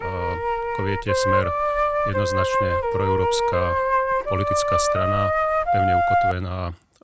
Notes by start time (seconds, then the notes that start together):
0.00 A#4
1.07 C5
1.41 D5
2.12 C5
2.82 A#4
3.52 C5
4.25 D5
4.93 D#5
5.65 F5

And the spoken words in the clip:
ako viete, Smer jednoznačne proeurópska politická strana, pevne ukotvená e,